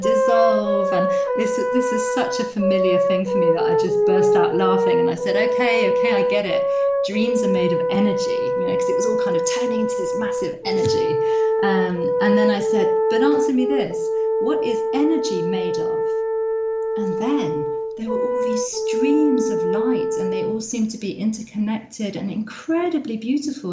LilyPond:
\new Staff \with { instrumentName = "horn" } { \time 4/4 \tempo 4 = 93 c''4 cis''4 b'2 | cis''4 b'8 a'8 gis'4 ais'4 | b'2 cis''4 b'4~ | b'1~ |
b'8 a'2 b'4 a'8~ | a'4 gis'8 a'2~ a'8~ | a'1 | b'4 a'2. | }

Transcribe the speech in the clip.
dissolve. And this, this is such a familiar thing for me that I just burst out laughing. And I said, okay, okay, I get it. Dreams are made of energy, you know, because it was all kind of turning into this massive energy. Um, and then I said, but answer me this what is energy made of? And then there were all these streams of light and they all seemed to be interconnected and incredibly beautiful.